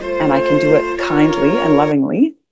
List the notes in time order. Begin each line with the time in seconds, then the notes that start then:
0.00 A3 F4 C5
0.97 A#3 A#4 C#5